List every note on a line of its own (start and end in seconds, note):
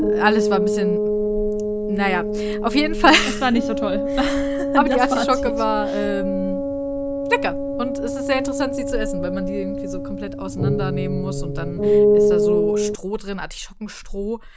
0.00 3.53 G#3
3.53 10.59 C#4
10.60 11.77 C#3
11.77 12.95 G#3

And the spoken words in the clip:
alles war ein bisschen. Naja, auf jeden Fall. Es war nicht so toll. Aber die Artischocke war ähm, lecker. Und es ist sehr interessant, sie zu essen, weil man die irgendwie so komplett auseinandernehmen muss. Und dann ist da so Stroh drin, Artischockenstroh.